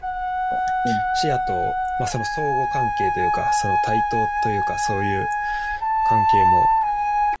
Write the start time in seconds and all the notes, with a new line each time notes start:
0.00 F#5
2.10 G#5
5.80 A5
6.83 G#5